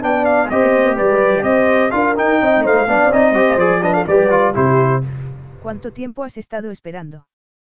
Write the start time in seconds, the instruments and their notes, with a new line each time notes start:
0.00 tuba B3, trombone D4, horn D5, trumpet G5
0.25 trumpet F5
0.49 tuba C4, trombone G4, horn C5, trumpet D#5
0.95 tuba G3, horn B4, trumpet D5
1.43 tuba C4, horn C5, trumpet D#5
1.90 tuba D4, trombone F4, horn A#4, trumpet F5
2.15 trombone D#4, tuba D#4, trumpet G5
2.40 tuba C4, horn D#5
2.63 tuba A3, horn C5, trumpet F5
2.87 tuba B3, trombone D4, horn D5
3.12 tuba C4, trombone D#4, trumpet D#5
3.33 trombone G4, horn C5
3.56 tuba F3, trombone G#4, trumpet D5
3.82 trombone D4, horn B4, trumpet D#5
3.93 horn A4, trumpet F5
4.07 tuba G3, trombone G4, horn B4, trumpet D5
4.30 trombone F4
4.53 tuba C3, trombone E4, horn G4, trumpet C5